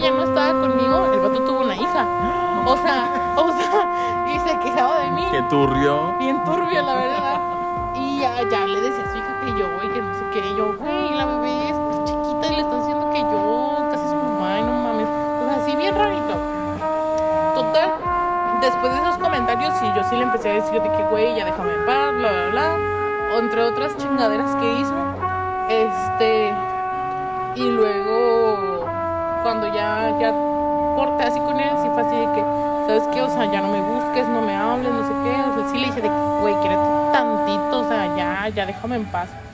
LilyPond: \new Staff \with { instrumentName = "trombone" } { \time 4/4 \tempo 4 = 50 c'4. f'2~ f'8~ | f'2. g'4~ | g'4 d'2.~ | d'2 dis'4 f'4 |
fis'4 dis'4 gis'2 | cis'4 fis'2 g'4 | e'4 d'2.~ | d'4 cis'4 d'2 | }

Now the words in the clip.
ya no estaba conmigo, el vato tuvo una hija. O sea, o sea, y se quejaba de mí. Que turbio. Bien turbio, la verdad. Y ya, ya le decía a su hija que yo y que no sé qué. Y yo, güey, la bebé es chiquita y le están diciendo que yo casi su mamá y no mames. O sea, así bien rarito. Total, después de esos comentarios, sí, yo sí le empecé a decir de que, güey, ya déjame en paz, bla, bla, bla. Entre otras chingaderas que hizo. Este. Y luego, cuando ya, ya corté así con él, sí fue así de que, ¿sabes qué? O sea, ya no me busques, no me hables, no sé qué. O sea, sí le dije de que, güey, quiérete tantito, o sea, ya, ya déjame en paz.